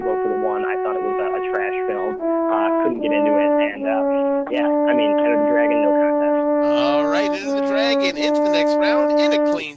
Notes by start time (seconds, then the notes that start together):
0.00 F#4
2.19 E4
2.98 D4
3.73 C#4
4.46 D4
7.41 C#4
8.12 D4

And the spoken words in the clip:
vote for the one. I thought it was a, a trash film. Uh, couldn't get into it, and uh, yeah, I mean, Enter the Dragon, no contest. All right, into the dragon, into the next round in a clean